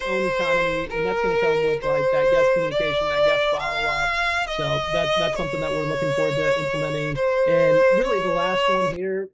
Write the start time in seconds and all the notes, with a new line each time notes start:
0.00 C5
0.90 A#4
1.81 C5
2.71 D5
3.59 F5
4.47 D#5
5.35 C#5
7.15 C5
8.04 C#5